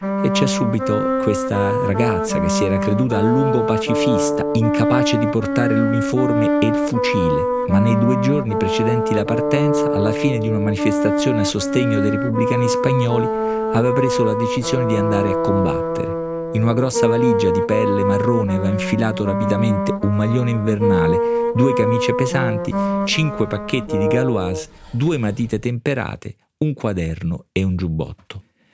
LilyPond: \new Staff \with { instrumentName = "bassoon" } { \time 4/4 \tempo 4 = 78 g4 c'4 b8 a8 g4 | a4 d4 d'4 cis'4 | d'4 b4 g4 a4 | d2 d'4 cis'4 |
b4 a4 b4 e4~ | e2 ais4 b4 | fis4 g4 gis4 ais4 | b4 f8 g8 gis4 dis4 | }